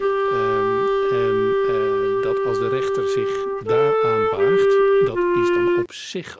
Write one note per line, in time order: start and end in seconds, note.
0.00 3.63 G4
3.65 4.36 A4
4.36 5.10 G4
5.12 5.85 F4